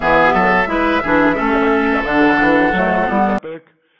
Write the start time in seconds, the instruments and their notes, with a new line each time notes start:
0.00 bassoon E3, clarinet B3, oboe G#4, flute E5
0.33 bassoon F#3, oboe A4
0.66 bassoon G#3, clarinet E4, oboe B4
1.03 bassoon E3, clarinet D4, oboe G#4
1.35 bassoon A3, clarinet C#4, oboe A4
2.03 bassoon D3, clarinet D4, flute F#5
2.40 bassoon E3
2.71 bassoon F#3, clarinet A3
3.06 bassoon G3, clarinet B3